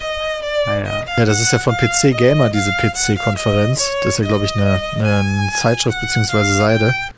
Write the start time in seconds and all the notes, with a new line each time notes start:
0.00 D#5
0.41 D5
0.84 D#5
1.06 F5
1.26 F#5
1.68 F5
2.11 D#5
2.53 F5
2.94 F#5
3.16 F5
3.35 D#5
3.78 C#5
4.22 D#5
5.03 G#5
5.88 F#5
6.28 F5
6.68 G5